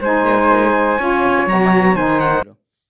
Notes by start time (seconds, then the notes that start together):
0.00 G#3 D#4 C5 G#5
0.98 C#4 F4 C#5
1.46 F#3 F#4 A#5
1.95 D#3 D#4 C5 G#5
2.19 F#5